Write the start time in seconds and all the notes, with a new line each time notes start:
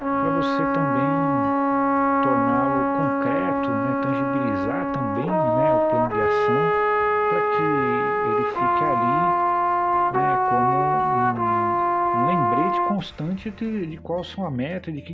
0.00 C#4
5.28 D#4
6.10 G#4
8.54 F4
10.13 F#4
11.35 F4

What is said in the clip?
para você também torná-lo concreto, né, tangibilizar também né, o plano de ação para que ele fique ali né, como um, um lembrete constante de, de, qual são a meta e de que,